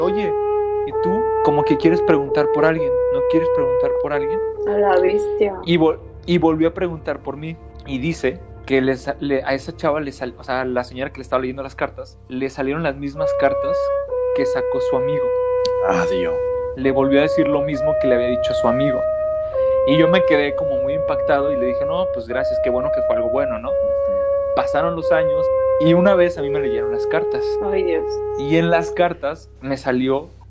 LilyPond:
\new Staff \with { instrumentName = "horn" } { \time 4/4 \tempo 4 = 66 gis'4 a'4 gis'8 a'8 b'4~ | b'8 a'8 gis'4 a'2~ | a'1~ | a'2~ a'8 cis''4 b'8~ |
b'2~ b'8 cis''4 dis''8~ | dis''4. c''4 cis''4.~ | cis''8 dis''4. cis''4. c''8~ | c''4 gis'2. | }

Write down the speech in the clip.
oye, ¿y tú como que quieres preguntar por alguien? ¿No quieres preguntar por alguien? A la bestia. Y, vol- y volvió a preguntar por mí. Y dice que les- le- a esa chava, le sal- o sea, a la señora que le estaba leyendo las cartas, le salieron las mismas cartas que sacó su amigo. Adiós. Le volvió a decir lo mismo que le había dicho a su amigo. Y yo me quedé como muy impactado y le dije, no, pues gracias, qué bueno que fue algo bueno, ¿no? Pasaron los años y una vez a mí me leyeron las cartas. Ay, Dios. Y en las cartas me salió